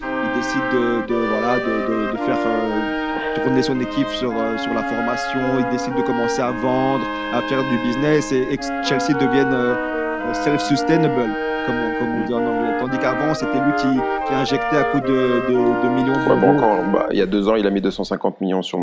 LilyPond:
<<
  \new Staff \with { instrumentName = "flute" } { \time 4/4 \tempo 4 = 112 c''2 d''4 dis''4 | f''4 g''2 dis''4 | f''2. g''4 | gis''1 |
f''4 fis''4 dis''4 f''4~ | f''4 g''2 f''4 | dis''4 f''4 g''4 f''4 | dis''4 f''4 g''2 | }
  \new Staff \with { instrumentName = "oboe" } { \time 4/4 g'2 d''4. c''8 | ais'2. c''4 | gis'2. ais'4 | c''1 |
gis'4 fis'2 b'4 | ais'2.~ ais'8 gis'8 | g'4 f'4 ais'8 c''8 d''4 | c''4 ais'2. | }
  \new Staff \with { instrumentName = "clarinet" } { \time 4/4 dis'2 g'2 | f'4 dis'2. | cis'1 | dis'1 |
cis'2 dis'2 | d'4 dis'2 d'4 | dis'4 ais'8 gis'8 g'8 a'8 ais'8 gis'8 | g'4 f'4 dis'2 | }
  \new Staff \with { instrumentName = "bassoon" } { \time 4/4 c4 c'4 b4 c'4 | d'4 dis'4 dis4 gis4 | cis4 cis'4 b4 ais4 | gis1 |
cis'8 b8 ais4 b8 ais8 gis4 | ais4 dis2 ais4 | c'4 d'4 dis'4 ais4 | c'4 d'4 dis'2 | }
>>